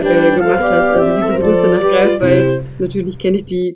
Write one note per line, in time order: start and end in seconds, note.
0.00 0.40 G3
0.00 0.40 D4
0.00 0.41 B4
0.00 0.39 G5
0.39 0.57 A3
0.39 0.60 A4
0.39 0.61 C5
0.39 0.98 F5
0.57 0.97 B3
0.57 1.21 G4
0.57 1.21 D5
0.98 1.40 C4
0.98 1.38 E5
1.21 1.30 A4
1.21 1.79 C5
1.30 1.40 A#4
1.41 1.79 F3
1.41 1.81 A4
1.41 2.21 D5
1.79 2.19 G3
1.79 2.01 G4
1.79 2.19 B4
2.01 2.19 F4
2.19 2.61 C3
2.19 2.59 E4
2.19 2.62 G4
2.19 2.61 C5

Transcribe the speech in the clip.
äh, gemacht hast. Also liebe Grüße nach Greifswald. Natürlich kenne ich die